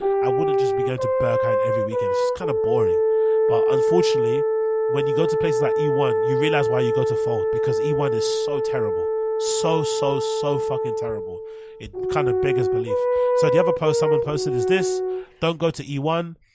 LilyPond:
\new Staff \with { instrumentName = "horn" } { \time 4/4 \tempo 4 = 126 g'2 c''2 | b'4 a'2.~ | a'1~ | a'1~ |
a'1~ | a'1~ | a'4 fis'2 b'4~ | b'4 ais'4 fis'2 | }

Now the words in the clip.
I wouldn't just be going to Berghain every weekend. It's just kind of boring. But unfortunately, when you go to places like E1, you realize why you go to Fold because E1 is so terrible. So, so, so fucking terrible. It kind of beggars belief. So the other post someone posted is this. Don't go to E1.